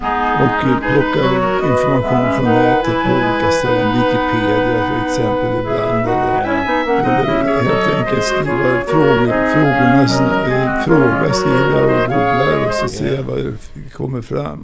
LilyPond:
<<
  \new Staff \with { instrumentName = "flute" } { \time 4/4 \tempo 4 = 149 gis'4. ais'8 b'4 cis''4 | dis''4 e''4 fis''4 gis''4~ | gis''4 fis''2.~ | fis''2 e''4 fis''4 |
gis''4 fis''4 e''4 dis''4~ | dis''4 cis''2 dis''4 | f''4 dis''2 cis''4~ | cis''4 dis''4 f''4 dis''4 | }
  \new Staff \with { instrumentName = "oboe" } { \time 4/4 dis'2 gis'8 b'4 ais'8 | b'1~ | b'1~ | b'1 |
e''4. dis''4 cis''4. | c''4 gis'4 ais'4 gis'4~ | gis'4 ais'4 gis'8 fis'8 f'4 | ais'4. c''8 cis''4. c''8 | }
  \new Staff \with { instrumentName = "clarinet" } { \time 4/4 b4. cis'8 dis'4 fis'4~ | fis'4 b8 cis'8 dis'4 e'4~ | e'4 dis'2.~ | dis'2 gis'4 fis'4 |
e'8 dis'8 cis'8 dis'8 e'8 gis'8 a'4 | gis'8 fis'8 f'4 fis'4 dis'4 | cis'2 c'4 cis'4 | fis'2 gis'4.~ gis'16 fis'16 | }
  \new Staff \with { instrumentName = "bassoon" } { \time 4/4 gis2. fis4 | b4 gis4 dis4 e8 fis8 | gis8 e8 b2.~ | b2 e'4 dis'4 |
cis'8 b8 ais8 c'8 cis'4 fis4 | gis4 cis4 ais4 c'4 | cis'4 fis4 gis4 ais8 gis8 | fis8 f8 dis4 cis4 gis4 | }
>>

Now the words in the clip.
och eh, plocka information från nätet på olika ställen. Wikipedia till exempel ibland. Eller, Ja. eller helt enkelt skriva frågor, frågorna. Eh, fråga skriver jag och googlar och så ser Ja. jag vad det kommer fram.